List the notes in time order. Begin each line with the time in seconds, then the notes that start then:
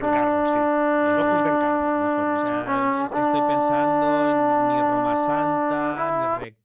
0.01 D4
2.65 C#4
3.12 D4
5.96 E4